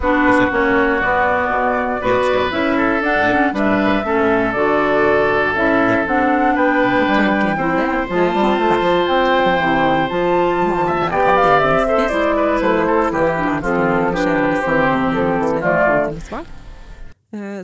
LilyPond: <<
  \new Staff \with { instrumentName = "flute" } { \time 4/4 \tempo 4 = 119 b'4 cis''4 d''2~ | d''4 e''4 fis''4 e''4~ | e''4 d''2 e''4 | fis''4 g''2. |
a''2 g''2 | a''2 g''8 f''8 e''4 | d''4 c''4 b'4 a'4 | b'4 c''4 a'4 d''4 | }
  \new Staff \with { instrumentName = "oboe" } { \time 4/4 fis'1 | b'4. a'4. b'4 | a'1~ | a'4 b'2 c''4~ |
c''1~ | c''4. e''8 d''4. c''8~ | c''8 b'4 a'8 g'4 f'4 | g'2. f'4 | }
  \new Staff \with { instrumentName = "clarinet" } { \time 4/4 d'4 cis'4 b2 | fis'4 e'4 d'8 cis'8 d'4 | cis'4 fis'2 e'4 | d'2. e'4 |
f'2. e'4 | f'2 g'4. a'8 | e'2~ e'8 d'8 c'4 | d'4 c'2 a4 | }
  \new Staff \with { instrumentName = "bassoon" } { \time 4/4 b4 ais4 b4 b,4 | b4 cis'4 d'4 g4 | a4 d2 cis'4 | c'4 b4 g4 c'4 |
f8 g8 a8 f8 c'4 c4 | f2 b4 c'4 | gis4 a4 e4 f4~ | f4 e8 c8 f8 e8 f8 d8 | }
>>